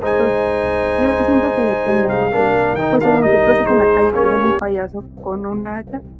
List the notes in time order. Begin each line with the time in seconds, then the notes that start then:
0.00 G#3 D#4 C5 G#5
1.85 G3
2.09 G#3 F5
2.31 A#3 D4 A#4
2.73 D#3 D#4 G5
3.00 D4 F5
3.21 G3 D#4 D#5
3.65 G#3 G#4 C5
4.14 A#3 C#4 C#5
4.40 G4